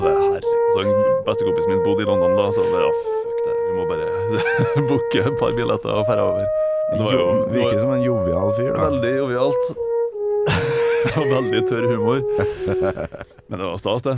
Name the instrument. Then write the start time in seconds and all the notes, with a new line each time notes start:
horn
0.00 G4
0.42 A#4
0.82 C5
1.25 A#4
2.03 C5
2.43 A#4
3.03 A4
3.23 A#4
5.87 D#5
7.09 C5
7.48 C#5
9.31 B4
9.75 A#4
10.12 G#4
10.53 A#4
11.16 G#4
11.36 F#4
11.76 B4
11.96 A#4
12.15 G#4
12.56 F#4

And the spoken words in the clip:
Så Herregud, så en Bestekompisen min bodde i London da, så bare, ja, fuck det, vi må bare booke et par billetter og dra over. Men det var jo Jo, det Virker som en jovial fyr, da. veldig jovialt. og veldig tørr humor. Men det var stas, det.